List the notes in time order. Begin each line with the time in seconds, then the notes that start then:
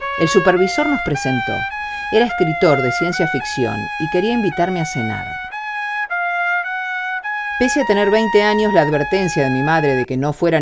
0.00 C#5
0.55 F5
1.13 G5
1.70 G#5
2.28 F5
3.12 F#5
3.40 G#5
4.51 F#5
5.51 G#5
6.09 F5
6.64 F#5
7.22 G#5
7.79 A#5
8.92 G#5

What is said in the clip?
El supervisor nos presentó. Era escritor de ciencia ficción y quería invitarme a cenar. Pese a tener 20 años, la advertencia de mi madre de que no fuera a